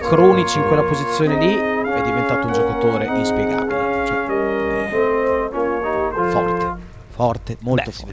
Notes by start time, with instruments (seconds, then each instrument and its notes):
0.00 tuba A#3, trombone F4, horn A#4, trumpet C#5
1.24 tuba C4, trombone D#4, horn G#4, trumpet D#5
1.84 tuba C#4, trombone C#4, trumpet F5
2.46 tuba A#3, horn A#4, trumpet F#5
3.06 tuba C4, trombone D#4, horn G#4
3.68 trombone C#4, tuba C#4, trumpet F5
4.27 tuba G3, horn A#4, trumpet D#5
4.90 tuba A3, trombone C4, horn C5
5.51 tuba A#3, trombone C#4, horn F4, trumpet C#5
5.83 trombone D#4, horn G4
6.11 tuba F3, trombone F4, horn A4, trumpet C5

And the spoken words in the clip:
Krunic in quella posizione lì è diventato un giocatore inspiegabile. Cioè, forte. Forte, molto Beh, si forte.